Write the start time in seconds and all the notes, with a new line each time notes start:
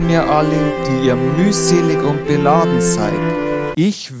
0.00 C3 E4 G4 C5
0.38 D3 D4
0.75 E3 C4
1.50 G4
2.24 F3 F4 A4
3.01 E3 D4 B4
3.36 D3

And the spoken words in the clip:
mir alle, die ihr mühselig und beladen seid. Ich